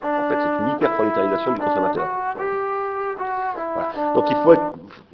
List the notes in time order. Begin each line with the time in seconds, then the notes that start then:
0.02 D4
0.80 E4
1.59 D4
1.96 F#4
2.38 G4
3.18 F#4
3.55 E4
3.95 D4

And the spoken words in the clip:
En fait, c'est une hyperprolétarisation du consommateur. Voilà. Donc il faut